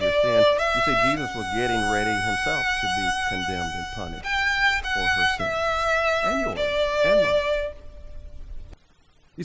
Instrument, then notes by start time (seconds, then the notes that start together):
violin
0.00 D5
0.58 E5
1.16 F#5
4.23 G5
4.83 F#5
5.38 E5
6.56 D5